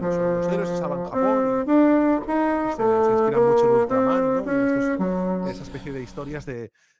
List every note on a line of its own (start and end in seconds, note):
0.00 1.10 F3
1.12 1.65 C4
1.65 2.20 D4
2.27 2.77 D#4
2.77 3.32 A3
3.33 3.88 A#3
3.88 4.43 C4
4.45 4.98 C#4
4.98 5.53 F#3